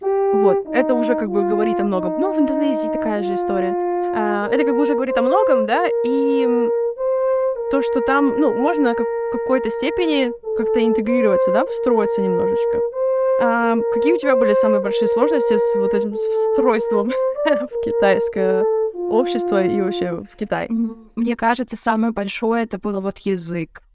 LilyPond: \new Staff \with { instrumentName = "horn" } { \time 4/4 \tempo 4 = 95 g'4 dis'4 f'4 dis'4~ | dis'4 f'2 ais'4 | c''4 ais'2 c''4 | ais'1~ |
ais'8 a'4 c''4 ais'4.~ | ais'8 c''4 ais'4 c''4 ais'8~ | ais'4. a'4 ais'8 c''8 d''8 | ais'4 a'4 f'2 | }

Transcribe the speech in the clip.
Вот, это уже как бы говорит о многом. Ну, в Индонезии такая же история. А, это как бы уже говорит о многом, да, и то, что там, ну, можно как в какой-то степени как-то интегрироваться, да, встроиться немножечко. А, какие у тебя были самые большие сложности с вот этим встройством в китайское общество и вообще в Китай? Мне кажется, самое большое это было вот язык.